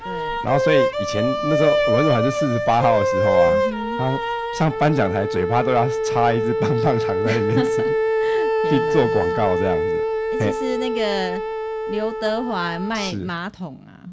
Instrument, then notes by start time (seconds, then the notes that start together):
violin
0.00 A#4
0.47 C5
0.92 D5
2.79 C5
3.71 A#4
4.67 A4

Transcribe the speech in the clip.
对，然后所以以前那时候龙总还是四十八号的时候啊，他上颁奖台嘴巴都要插一支棒棒糖在里面吃，去做广告这样子。其实那个。刘德华卖马桶啊！